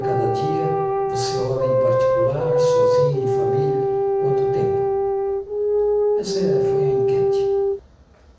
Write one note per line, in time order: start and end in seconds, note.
0.00 1.54 G4
1.58 2.36 C5
2.37 3.12 B4
3.12 5.46 G4
5.46 6.24 G#4
6.24 7.79 G4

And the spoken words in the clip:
cada dia? Você ora em particular, sozinho, em família? Quanto tempo? Essa foi a enquete.